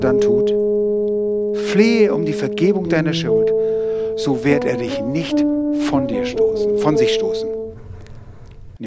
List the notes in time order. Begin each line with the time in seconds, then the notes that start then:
0.00 G#3
2.84 E3
3.25 A3
4.49 B3
4.88 C#4
5.29 D4
5.93 C#4
6.12 B3
6.34 A3
6.53 G#3
6.90 A3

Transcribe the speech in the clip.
dann tut? Flehe um die Vergebung deiner Schuld, so wird er dich nicht von dir stoßen, von sich stoßen. In